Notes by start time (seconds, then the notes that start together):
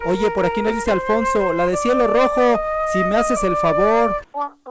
0.00 A#4
0.85 C5
1.71 D5
2.53 D#5
3.35 D5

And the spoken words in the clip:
oye, por aquí nos dice Alfonso, la de Cielo Rojo, si me haces el favor,